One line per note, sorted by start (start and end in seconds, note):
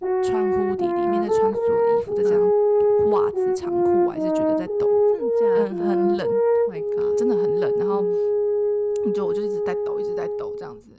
0.01 0.78 F#4
0.78 1.27 F4
1.27 1.53 A4
1.53 2.05 A#4
2.07 3.33 G#4
3.33 3.59 F#4
3.61 4.12 F4
4.12 4.64 D#4
4.66 5.17 G#4
5.18 5.70 A#4
5.70 6.21 F4
6.21 6.72 A#4
6.72 10.84 G#4